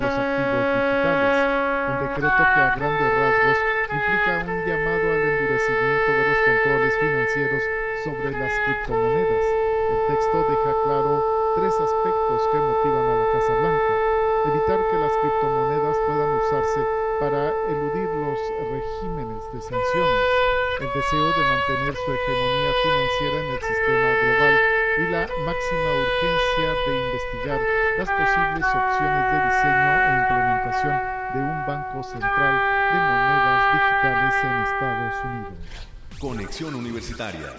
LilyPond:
\new Staff \with { instrumentName = "oboe" } { \time 4/4 \tempo 4 = 54 cis'2 fis'8 a'4 gis'8 | a'2.~ a'8 gis'8 | a'1~ | a'1~ |
a'4.~ a'16 b'4 cis''4 b'16~ | b'4~ b'16 a'4. b'4~ b'16~ | b'8. a'8 g'8 fis'2~ fis'16~ | fis'4 g'2. | }